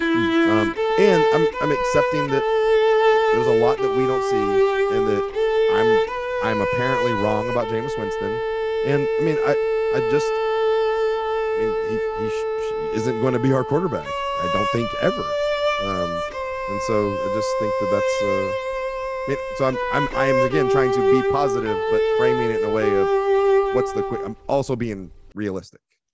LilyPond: \new Staff \with { instrumentName = "violin" } { \time 4/4 \tempo 4 = 79 e'4 a'4 b'4 a'4~ | a'4 g'2 a'4 | b'2 a'2~ | a'1~ |
a'2~ a'8 cis''4 d''8~ | d''4. c''2~ c''8~ | c''2 b'8 c''8 g'4~ | g'8 a'4. g'2 | }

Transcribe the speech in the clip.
Hmm. Um, and I'm I'm accepting that there's a lot that we don't see, and that I'm I'm apparently wrong about Jameis Winston. And I mean, I I just, I mean, he he sh- sh- isn't going to be our quarterback. I don't think ever. Um, and so I just think that that's uh I mean, so I'm I'm I am again trying to be positive, but framing it in a way of what's the quick. I'm also being realistic.